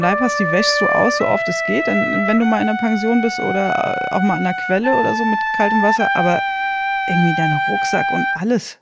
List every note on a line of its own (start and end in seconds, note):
0.00 1.19 D5
1.19 2.39 E5
2.41 4.81 F#5
4.82 5.98 A5
5.98 8.38 G5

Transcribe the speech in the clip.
Leib hast, die wäschst du aus, so oft es geht. Dann, wenn du mal in einer Pension bist oder auch mal an der Quelle oder so mit kaltem Wasser, aber irgendwie dein Rucksack und alles